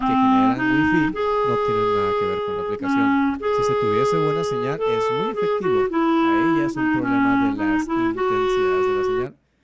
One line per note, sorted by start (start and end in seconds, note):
0.00 0.56 C4
0.56 1.12 D#4
1.12 2.80 G#4
2.80 3.36 C#4
3.39 4.77 G#4
4.77 5.33 A4
5.34 5.60 G#4
5.60 5.88 F#4
5.89 6.73 E4
6.73 7.00 D#4
7.00 7.55 C#4
7.55 7.83 D#4
7.86 8.14 E4
8.14 9.26 F#4